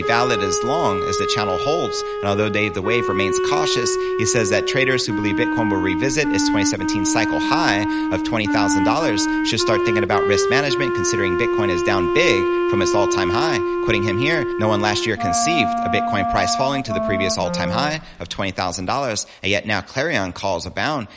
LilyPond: \new Staff \with { instrumentName = "clarinet" } { \time 4/4 \tempo 4 = 107 gis'1~ | gis'4 fis'2.~ | fis'4 dis'2 d'4 | dis'2. d'4 |
dis'4 f'4 g'4 f'4~ | f'1~ | f'2. ais4~ | ais2 a4 f4 | }